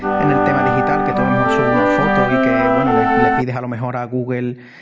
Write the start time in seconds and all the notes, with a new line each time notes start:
0.00 G2 B3 D4 G4
1.12 G3 G4 D5
1.39 A3 C4
1.71 B3 D4
1.99 G3 B3
2.28 C4 E5
2.57 B3
2.84 A3 A4 F#5